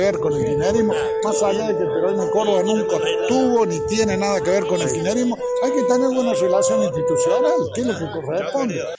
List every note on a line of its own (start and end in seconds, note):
0.00 5.38 A4
5.38 6.15 B4
6.15 6.91 C5
6.91 7.67 B4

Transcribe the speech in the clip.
ver con el kinerismo, más allá de que el peronismo Córdoba nunca tuvo ni tiene nada que ver con el kinerismo, hay que tener buena relación institucional, que es lo que corresponde.